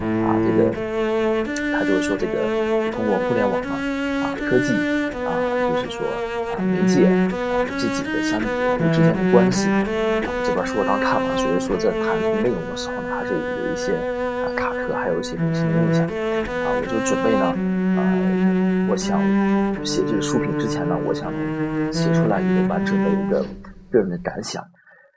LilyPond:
\new Staff \with { instrumentName = "cello" } { \time 4/4 \tempo 4 = 82 a,4 a4 d'4 a4 | b4 cis'4 d'4 b4 | ais4 fis4 b8 cis'8 dis'8 b8 | e8 fis8 g8 a8 b8 c'4. |
a4 b2.~ | b4 e4 a8 b8 c'4 | fis2 g4 d4~ | d4 dis4 e8 fis8 g4 | }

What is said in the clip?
啊，这个他就是说这个通过互联网呢啊科技。啊，就是说啊，媒介啊，这几个相互之间的关系啊，这本书我刚看完，所以说在谈这个内容的时候呢，还是有一些啊卡特，还有一些零星的印象啊，我就准备呢，呃，我想写这个书评之前呢，我想能写出来一个完整的一个个人的感想。